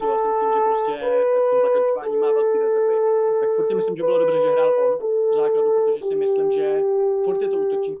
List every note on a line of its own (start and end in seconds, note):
0.00 0.99 A4
1.01 2.01 B4
2.02 3.99 A4
3.99 4.99 B4
5.00 6.00 A4
6.00 8.00 G4